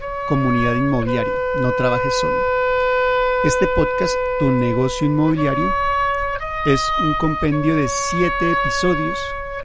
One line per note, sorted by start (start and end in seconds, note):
0.00 1.06 C#5
1.06 5.34 B4
5.36 6.39 C#5
6.39 7.46 D#5
7.50 9.63 C#5